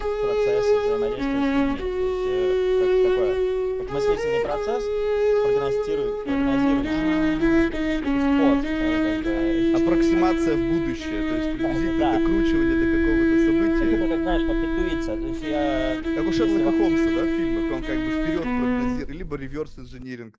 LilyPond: \new Staff \with { instrumentName = "viola" } { \time 4/4 \tempo 4 = 101 gis'2 cis'4 fis'4~ | fis'2~ fis'8 gis'8 ais'8 gis'8~ | gis'2~ gis'8 cis'4 dis'8~ | dis'8 e'8 dis'8 cis'4 dis'4 e'8~ |
e'2~ e'8 dis'4 e'8~ | e'1~ | e'2 dis'4 e'4~ | e'2 dis'4 b4 | }